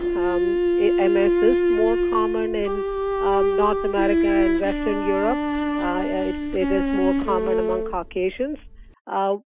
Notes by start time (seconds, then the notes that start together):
0.00 F4
2.65 G4
3.97 E4
4.62 D4
6.59 C#4
7.25 A3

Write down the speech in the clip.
um, MS is more common in um, North America and Western Europe. Uh, it, it is more common among Caucasians. Uh,